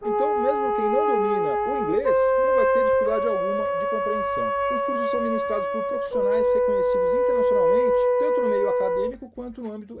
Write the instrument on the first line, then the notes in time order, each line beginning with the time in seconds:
horn
0.01 G#4
2.03 C5
3.05 C#5
6.11 B4